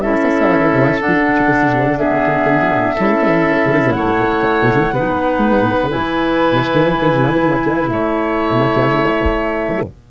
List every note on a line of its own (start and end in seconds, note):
0.00 1.00 C#4
0.00 1.00 E4
0.00 1.98 A4
0.00 0.98 E5
1.00 1.99 D4
1.00 2.97 D4
1.00 1.98 F#5
1.98 2.97 B3
1.98 2.94 G#4
1.98 3.91 E5
2.94 3.97 C#4
2.94 4.94 E4
2.94 3.92 A4
3.91 4.92 A3
3.91 4.94 C#5
3.91 5.88 F#5
4.92 5.90 B3
4.92 5.88 D#4
4.92 7.89 B4
5.88 7.89 E3
5.88 9.82 E4
5.88 7.87 G#5
7.87 9.83 A3
7.87 9.83 C#5
7.87 9.83 E5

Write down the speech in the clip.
um acessório. Eu acho que, tipo, esses nomes é pra quem entende mais. Quem entende? Por quem exemplo, eu vou hoje eu entendo mais. Uhum. Não vou falar isso. Mas quem não entende nada de maquiagem, é maquiagem e batom. Acabou.